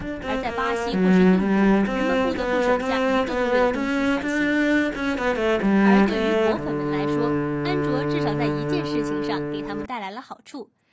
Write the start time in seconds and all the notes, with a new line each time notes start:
0.00 D4
0.22 C4
0.47 A#3
0.92 F#3
1.38 G3
1.86 C4
2.36 B3
2.80 C4
3.27 B3
3.74 C#4
4.21 D4
4.95 C#4
5.18 B3
5.36 A3
5.61 G3
6.09 A3
6.56 D3